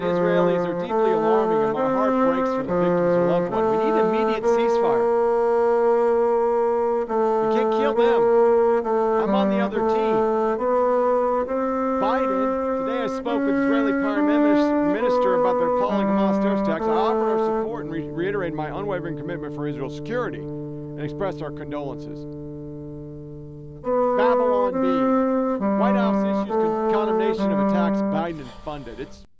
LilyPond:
\new Staff \with { instrumentName = "bassoon" } { \time 4/4 \tempo 4 = 68 f4 a4 c'4 f4 | a4 ais2. | a4 ais4 a8 g8 a4 | b4 c'2 cis'4 |
d'4 b4 g4 a4 | d1~ | d2. b4 | c'4 g4 a4 g4 | }